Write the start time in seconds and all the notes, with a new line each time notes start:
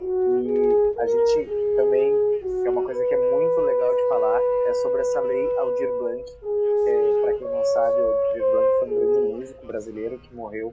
0.00 F#4
0.44 G#4
0.95 A#4
1.47 G#4
2.41 F#4
2.90 B4
6.42 G#4
7.41 C#5
8.39 C5
8.87 G#4